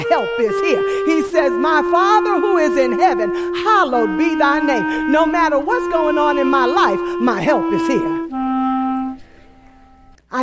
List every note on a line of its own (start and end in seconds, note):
0.00 0.43 A#4
0.44 1.30 G4
1.30 3.90 F4
3.90 5.64 D#4
5.66 7.40 F4
7.43 8.28 E4
8.28 9.15 C4